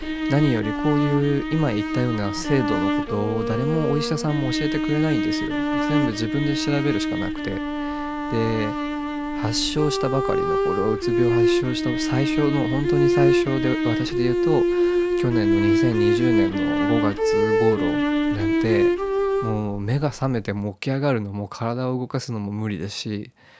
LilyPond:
\new Staff \with { instrumentName = "viola" } { \time 4/4 \tempo 4 = 98 dis'4 d'4 dis'2 | d'4 ais2 dis'4~ | dis'4 d'4 dis'2 | d'1 |
g'2 f'4 dis'4~ | dis'4 f'4 dis'4 f'4~ | f'4 e'4 f'8 e'8 d'4 | a'4 d'4 e'8 f'8 g'4 | }